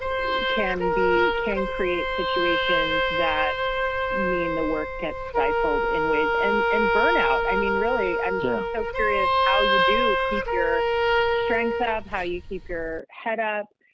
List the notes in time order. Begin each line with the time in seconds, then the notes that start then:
0.00 C5
0.79 A#4
1.55 C5
5.33 A#4
8.93 C5
10.45 A#4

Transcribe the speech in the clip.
can be can create situations that mean the work gets stifled in ways and and burnout i mean really i'm yeah. so curious how you do keep your strength up how you keep your head up